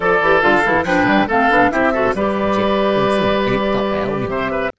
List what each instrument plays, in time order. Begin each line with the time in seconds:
0.00 bassoon F3, clarinet A4, oboe A4, flute D5
0.21 bassoon E3, clarinet G4
0.41 bassoon D3, clarinet F4, flute F5
0.63 bassoon E3, clarinet E4
0.84 bassoon F3, clarinet D4, oboe B4, flute G5
1.06 bassoon G3
1.27 bassoon A3, clarinet C4, oboe A4, flute F5
1.50 bassoon B3, clarinet D4
1.70 bassoon C4, clarinet E4, oboe G4, flute E5
1.92 clarinet F#4, oboe A4
2.14 bassoon G3, clarinet G4, oboe B4, flute D5
4.27 bassoon C3, oboe C5, flute E5
4.51 oboe B4